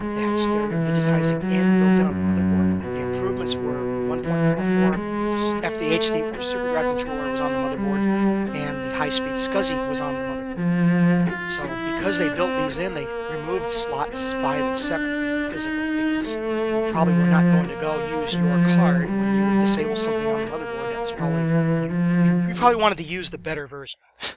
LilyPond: \new Staff \with { instrumentName = "cello" } { \time 4/4 \tempo 4 = 85 gis4 e4 fis4 fis,4 | b,2 e8 fis8 gis4 | a4 b4 c'4 g4 | c'2. f4 |
f'8 e'8 d'8 c'8 ais2 | c'4 d'4 dis'4 a4 | f4 ais4 f4 g4 | a4 ais4 e4 f4 | }